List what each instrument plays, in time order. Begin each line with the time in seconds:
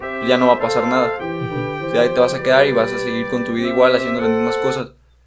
0.00 tuba C4, trombone G4, horn C5, trumpet E5
0.58 tuba A3, trombone A4, trumpet F5
1.19 tuba E3, trombone G4, trumpet G5
1.49 tuba D3, horn B4
1.79 tuba E3, horn C5
2.08 tuba F3
2.36 tuba G3, horn B4, trumpet D5
3.56 tuba C4, horn C5
3.63 trumpet E5
4.19 tuba A3, trombone A4, trumpet F#5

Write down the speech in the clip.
ya no va a pasar nada. O sea, ahí te vas a quedar y vas a seguir con tu vida igual, haciendo las mismas cosas.